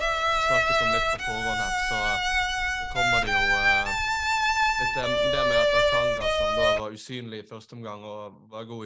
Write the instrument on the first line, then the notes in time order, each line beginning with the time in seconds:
violin
0.00 E5
1.18 F#5
2.94 F5
3.26 G5
3.85 A5
5.02 D5
6.21 D#5